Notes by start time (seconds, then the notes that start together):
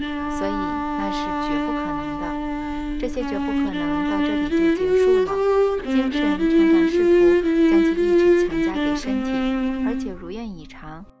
0.00 D4
3.18 C#4
3.72 D4
4.50 E4
4.76 F#4
5.26 G4
5.85 C4
6.12 D4
6.38 E4
6.91 F4
7.43 E4
7.95 F4
8.51 E4
8.73 D4
9.03 C4